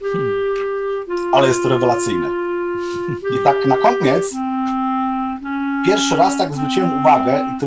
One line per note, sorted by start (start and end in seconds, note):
0.00 1.06 G4
1.06 3.21 F4
3.21 4.30 G4
4.30 5.40 C4
5.40 6.50 C#4
6.54 7.61 C4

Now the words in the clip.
hmm. ale jest to rewelacyjne. I tak na koniec, pierwszy raz tak zwróciłem uwagę, i to